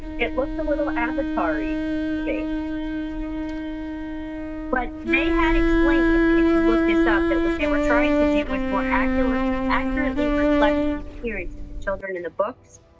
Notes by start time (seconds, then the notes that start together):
0.00 D#4
5.06 E4
7.59 D4
8.47 C4
10.15 D4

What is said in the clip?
It looked a little avatar to me. But they had explained, if you look this up, that what they were trying to do was more accurate, accurately reflect the appearance of children in the books,